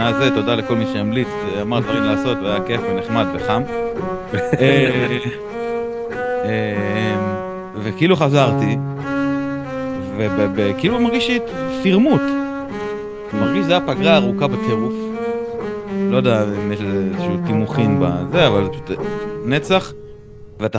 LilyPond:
\new Staff \with { instrumentName = "double bass" } { \time 4/4 \tempo 4 = 98 cis'4 c'4 gis4 cis'4 | fis8 ais8 cis'8 b8 ais8 fis8 b8 ais8 | gis4 ais4 b4 fis4~ | fis4.~ fis16 cis4 cis'4 c'16~ |
c'8. cis'8 c'8 ais4 c'4 cis'16~ | cis'8. gis4 cis'4 g4 a16~ | a8. ais8. gis8 g4 gis8 g8 | f8 dis8 cis4 dis4 gis4 | }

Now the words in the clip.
היה זה, תודה לכל מי שהמליץ ואמר דברים לעשות, והיה כיף ונחמד וחם. וכאילו חזרתי, וכאילו מרגיש פרמוט. מרגיש שזה היה פגרה ארוכה בטירוף. לא יודע אם יש איזשהו תימוכין בזה, אבל זה פשוט נצח. ואתה